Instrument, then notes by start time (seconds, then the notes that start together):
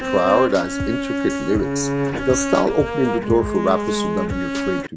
cello
0.00 C4
0.50 C#4
1.59 C#3
2.18 C#4
2.68 A#3
3.23 G#3
4.29 C#4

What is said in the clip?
prioritize intricate lyrics, the style opening the door for rappers to not be afraid to